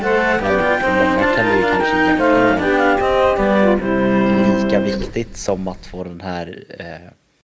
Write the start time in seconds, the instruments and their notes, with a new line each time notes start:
0.00 cello A3 A4, saxophone C5, clarinet F#5
0.38 cello B3 G4, saxophone D5, clarinet G5
0.61 cello F4
0.80 cello C4 D#4, saxophone C5
1.19 cello D4 F4, clarinet A5
1.37 cello D#4, saxophone A#4
1.61 cello D4, clarinet F5
1.71 clarinet A5
1.79 cello D#4, clarinet G5
2.17 cello A3, saxophone C5, clarinet F5
2.57 cello B3 D4, saxophone G4, clarinet G5
2.78 clarinet F5
2.99 cello C4, clarinet D#5
3.36 cello G3 B3, clarinet D5
3.60 saxophone F4
3.80 cello C3 G3, saxophone E4, clarinet C5